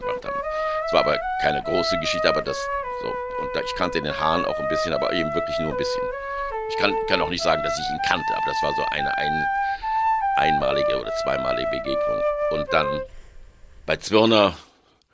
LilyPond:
\new Staff \with { instrumentName = "flute" } { \time 4/4 \tempo 4 = 147 b'8 cis''8 dis''4 e''4 fis''4 | e''4 dis''4 cis''4 b'4~ | b'2 cis''4 dis''4 | e''2 b'4 cis''4 |
a'2 e''4 fis''8 g''8 | a''2 g''2 | a''4 g''4 d''4 e''4~ | e''4 d''2 c''4 | }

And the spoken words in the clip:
gemacht haben. Es war aber keine große Geschichte, aber das so. Und da, ich kannte den Hahn auch ein bisschen, aber eben wirklich nur ein bisschen. Ich kann, kann auch nicht sagen, dass ich ihn kannte, aber das war so eine ein, einmalige oder zweimalige Begegnung. Und dann bei Zwirner